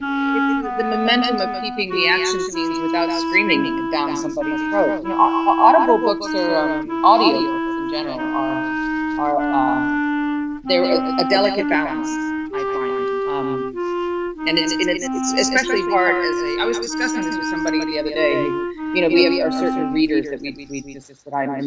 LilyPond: \new Staff \with { instrumentName = "clarinet" } { \time 4/4 \tempo 4 = 96 cis'4 b2 fis'4 | e'2. dis'4 | e'2 dis'4 e'4~ | e'4 dis'2 d'4~ |
d'4 c'4. d'8 dis'4 | g'2 f'4 dis'4 | c'4 f'2 dis'4~ | dis'4 f'4 dis'8 cis'8 c'4 | }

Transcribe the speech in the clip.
it's the momentum of keeping the action scenes without screaming down somebody's throat. You know, au- au- audible books or um, audio books in general are are uh, they're a, delicate balance. I find. Um, and it's and it's, it's especially hard as a. I was discussing this with somebody the other day. Who, you know, we have our certain readers that we we just that I'm in